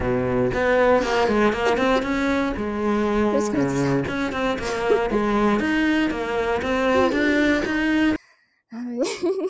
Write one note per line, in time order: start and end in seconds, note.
0.00 0.51 B2
0.54 1.03 B3
1.03 1.28 A#3
1.28 1.52 G#3
1.52 1.77 A#3
1.77 2.02 C4
2.02 2.53 C#4
2.56 3.53 G#3
3.53 4.04 C#3
4.07 4.32 C#4
4.32 4.57 C4
4.59 5.09 A#3
5.09 5.59 G#3
5.59 6.10 D#4
6.10 6.61 A#3
6.62 7.12 C4
7.12 7.62 D4
7.65 8.16 D#4